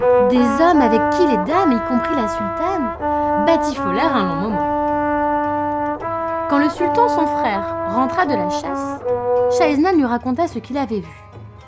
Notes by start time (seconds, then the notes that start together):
0.00 B3
0.36 C#4
0.72 D4
1.50 E4
2.99 D4
3.74 C#4
4.49 D4
6.01 E4
6.76 D4
7.50 E4
8.25 D4
8.62 C#4
9.01 B3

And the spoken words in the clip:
des hommes avec qui les dames, y compris la sultane, batifolèrent un long moment. Quand le sultan, son frère, rentra de la chasse, Shaiznan lui raconta ce qu'il avait vu.